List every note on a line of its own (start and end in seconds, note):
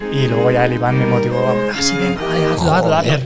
0.00 0.86 G#3
0.00 0.87 C4
0.00 1.75 D#4
0.00 0.83 G#4
0.86 1.29 G3
0.86 1.31 A#3
0.86 1.30 A#4
1.30 1.74 G#3
1.30 1.76 G#3
1.30 1.72 C5
1.72 2.16 C#3
1.72 1.95 C#4
1.72 2.19 G#4
1.72 2.16 F5
1.95 2.17 C4
2.16 2.60 D#3
2.16 2.60 A#3
2.16 2.60 G4
2.16 2.59 D#5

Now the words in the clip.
Y luego ya el Iván me motivó a, ah, sí, venga, dale, hazlo, hazlo, hazlo.